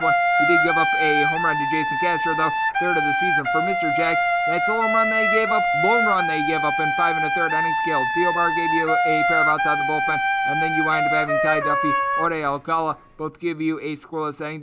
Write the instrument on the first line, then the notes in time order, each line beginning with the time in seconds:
trumpet
0.00 F5
0.68 G5
1.35 A5
2.73 G5
3.44 F5
4.80 E5
5.46 F5
6.17 G5
7.49 A5
8.86 F5
9.57 G5
10.91 F5
11.27 D#5
11.61 C#5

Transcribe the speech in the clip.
one. He did give up a home run to Jason Castro, though, third of the season for Mr. Jax. That's a home run they gave up, lone run they gave up in five and a third innings killed. Thielbar gave you a pair of outs out of the bullpen, and then you wind up having Ty Duffey, Ore Alcala, both give you a scoreless inning.